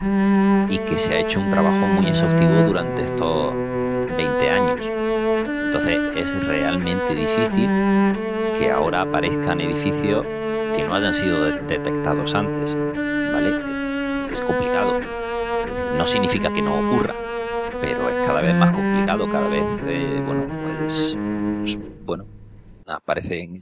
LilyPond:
\new Staff \with { instrumentName = "cello" } { \time 4/4 \tempo 4 = 88 g4 a4 g4 e4 | b,2 b4 a4 | d'4 cis'4 b8 a8 g4 | a4 d2 a4 |
d'4 d2 d'4 | cis'4 b4 ais4 b4 | gis4 ais4 b4 f8 g8 | gis4 cis4 dis4 gis,4 | }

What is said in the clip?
y que se ha hecho un trabajo muy exhaustivo durante estos 20 años. Entonces es realmente difícil que ahora aparezcan edificios que no hayan sido de- detectados antes, ¿vale? Eh, Es complicado. Eh, no significa que no ocurra, pero es cada vez más complicado, cada vez, eh, bueno, pues, pues, bueno, aparecen,